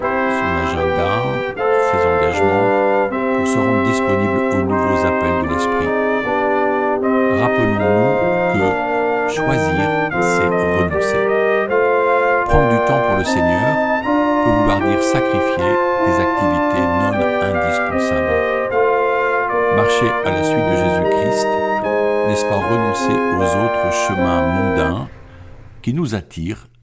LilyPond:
<<
  \new Staff \with { instrumentName = "trumpet" } { \time 4/4 \tempo 4 = 77 c''4 g''4 f''2 | e''2 c''4 d''4~ | d''4 dis''4 f''2 | g''4 f''8 dis''8 d''8 dis''8 f''4 |
g''4 a''4 ais''4 g''4 | a''2 g''8 f''8 dis''4 | f''4 d''4 g''4 ais''4 | gis''2 g''2 | }
  \new Staff \with { instrumentName = "horn" } { \time 4/4 g'2 c''4 b'4 | g'2. gis'4 | g'2 c''4 ais'4~ | ais'4 a'4 ais'4 c''4 |
d''4 dis''4 d''4 c''4~ | c''4 d''2 c''4~ | c''4 ais'2. | c''4 ais'8 gis'8 d''4 c''8 ais'8 | }
  \new Staff \with { instrumentName = "trombone" } { \time 4/4 e'4 g'4 a'4 d'4 | c'2 dis'4 f'8 dis'8 | d'4 c'8 dis'4. d'4 | dis'8 d'8 c'4 g'4 f'4~ |
f'4 dis'4 f'4 g'4 | f'2 g'2 | f'2 dis'2~ | dis'4 f'2 e'4 | }
  \new Staff \with { instrumentName = "tuba" } { \time 4/4 c'4 b4 a4 g4 | c'1 | b4 c'4 gis8 f8 ais4 | dis4 f4 g4 a4 |
ais4 c'4 d'4 e'4 | f'8 e'8 d'8 c'8 b4 c'8 ais8 | a4 ais4 dis8 f8 g4 | gis4 cis'8 c'8 ais4 c'4 | }
>>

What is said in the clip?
son agenda, ses engagements pour se rendre disponible aux nouveaux appels de l'Esprit. Rappelons-nous que choisir, c'est renoncer. Prendre du temps pour le Seigneur, peut vouloir dire sacrifier des activités non indispensables. Marcher à la suite de Jésus-Christ, n'est-ce pas renoncer aux autres chemins mondains qui nous attirent